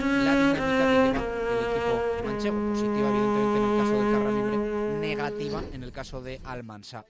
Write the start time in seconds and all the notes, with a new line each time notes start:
0.00 C#4
0.58 C4
1.17 A#3
2.23 G#3